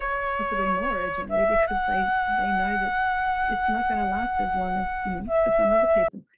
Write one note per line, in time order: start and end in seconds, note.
0.00 1.25 C#5
1.29 1.66 E5
1.66 5.23 F#5
5.27 6.08 E5